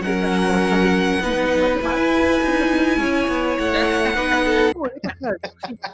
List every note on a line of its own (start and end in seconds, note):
0.00 1.18 F#3
0.00 1.21 C#4
0.00 1.22 A#4
0.00 1.77 F#5
1.20 1.78 B3
1.20 1.81 D#4
1.20 2.98 B4
1.81 2.40 E4
1.81 4.15 E4
1.81 3.58 G#5
2.41 2.97 D#4
2.97 3.27 C#4
2.97 4.15 C#5
3.27 3.57 B3
3.58 4.17 A3
3.58 4.72 F#5
4.15 4.72 B3
4.15 4.72 D#4
4.15 4.44 B4
4.45 4.72 A4